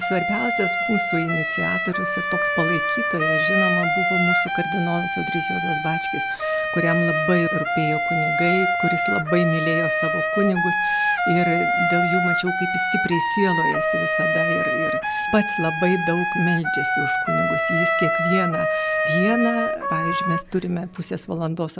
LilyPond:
\new Staff \with { instrumentName = "trumpet" } { \time 4/4 \tempo 4 = 94 f''2 e''4 d''4~ | d''4 dis''4 f''4 g''4~ | g''2 dis''2 | f''2~ f''8 dis''4.~ |
dis''8 gis''4 f''2 fis''8~ | fis''8 ais''4 dis''2 gis''8~ | gis''2 fis''4 e''4~ | e''4 dis''2 cis''4 | }